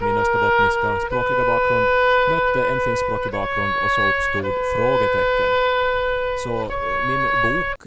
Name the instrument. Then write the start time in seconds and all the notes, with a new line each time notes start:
oboe
0.00 A#4
1.10 B4
3.32 C#5
4.42 B4
6.69 C#5